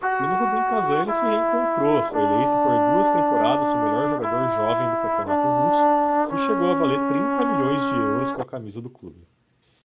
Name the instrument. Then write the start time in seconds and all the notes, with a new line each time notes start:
trombone
0.02 F#4
1.07 E4
2.12 D4
4.22 E4
5.26 D4
6.28 C#4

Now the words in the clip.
e no Rubin Kazan ele se reencontrou, foi eleito por duas temporadas o melhor jogador jovem do campeonato russo e chegou a valer 30 milhões de euros com a camisa do clube.